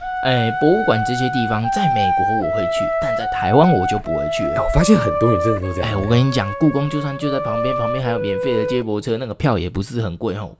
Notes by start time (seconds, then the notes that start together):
0.00 F#5
1.62 G5
2.41 E5
3.19 F#5
4.04 E5
4.79 D5
5.61 C#5
7.20 D5
8.03 B4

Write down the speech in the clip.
哎，博物馆这些地方在美国我会去，但在台湾我就不会去了。我发现很多人真的都这样。哎，我跟你讲，故宫就算就在旁边，旁边还有免费的接驳车，那个票也不是很贵哦。